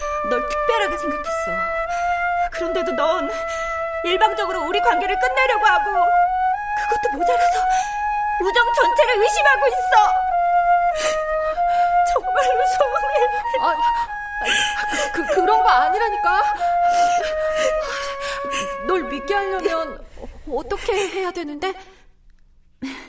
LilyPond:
\new Staff \with { instrumentName = "flute" } { \time 4/4 \tempo 4 = 96 d''2 e''4 f''4 | e''2.~ e''8 f''8 | fis''8 gis''4 f''8 fis''8 gis''4 f''8 | fis''8 gis''4 ais''4 gis''4 fis''8~ |
fis''8 f''4 dis''4 f''4 fis''8~ | fis''8 gis''4 ais''4 gis''4.~ | gis''8 fis''4 gis''4 f''4 dis''8~ | dis''8 cis''2.~ cis''8 | }